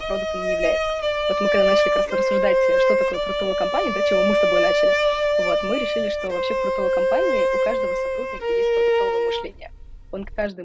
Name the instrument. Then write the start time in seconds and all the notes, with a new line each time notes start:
violin
0.00 D#5
1.01 D5
2.09 C5
3.13 D5
6.29 C5
8.39 A#4